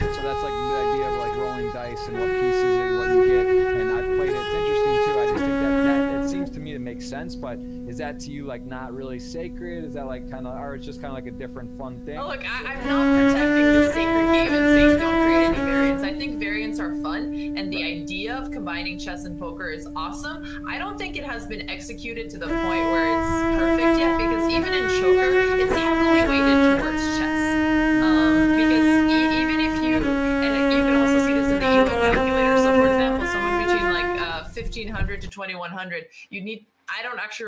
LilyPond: \new Staff \with { instrumentName = "cello" } { \time 4/4 \tempo 4 = 56 gis'2 fis'2 | gis'4 cis'4 b2~ | b1 | cis'8 d'8 e'8 d'8 e'8 cis'8 d'4~ |
d'1~ | d'4 e'2 fis'4 | e'8 cis'8 dis'2. | cis'4. c'16 ais16 c'4 f'4 | }